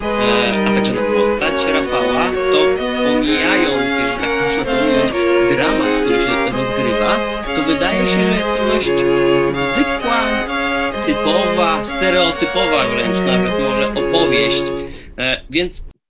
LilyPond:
<<
  \new Staff \with { instrumentName = "violin" } { \time 4/4 \tempo 4 = 129 dis''2 b'4 cis''4 | dis''4 cis''4 dis''4 fis''4 | f''4 fis''4 f''8 dis''8 cis''4 | dis''8 fis''8 f''4 dis''2 |
f''8 dis''2~ dis''8 cis''4~ | cis''8 f''4 fis''4 f''4 dis''8~ | dis''4. f''4 fis''8 f''8 dis''8~ | dis''2 cis''2 | }
  \new Staff \with { instrumentName = "violin" } { \time 4/4 b'4 ais'4 gis'4 fis'4~ | fis'2. gis'4~ | gis'4 ais'4 c''4 ais'4~ | ais'8 gis'4 ais'8 c''2 |
cis''2 c''4 gis'4~ | gis'8 cis''4 dis''4 cis''4 c''8~ | c''4. cis''2~ cis''8~ | cis''4 c''4 gis'2 | }
  \new Staff \with { instrumentName = "viola" } { \time 4/4 gis'4 dis'2 cis'4 | b4 fis4 b4 dis'4 | cis'2 c'4 f'4 | dis'4 f'8 g'8 gis'2~ |
gis'4 ais'4 gis'8 fis'8 f'4~ | f'8 gis'2.~ gis'8~ | gis'2~ gis'8 ais'4.~ | ais'4 gis'4 f'2 | }
  \new Staff \with { instrumentName = "cello" } { \time 4/4 gis4 g4 gis4 ais4 | b4 ais4 b4 c'4 | cis'4 ais4 a4 ais4 | c'4 cis'4 gis2 |
cis'4 fis4 gis4 cis4~ | cis4 cis'8 c'4 cis'4 gis8~ | gis4. cis'4 ais4 gis8 | fis4 gis4 cis2 | }
>>